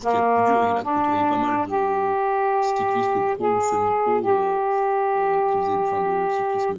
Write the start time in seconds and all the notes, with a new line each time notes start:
0.02 A#3
0.82 D4
1.68 G4
3.38 G#4
4.21 G4